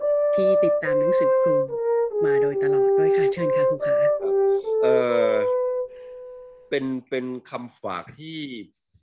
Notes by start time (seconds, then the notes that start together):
0.00 D5
0.83 C5
1.68 A#4
2.10 G#4
2.51 G4
3.36 C5
3.80 D5
4.20 G4
4.64 A4
5.07 B4